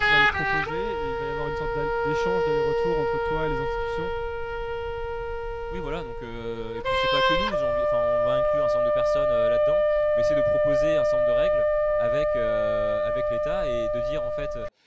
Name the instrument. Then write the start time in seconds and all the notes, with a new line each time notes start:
oboe
0.00 G#4
0.33 G4
0.66 A#4
6.84 C5
7.51 D5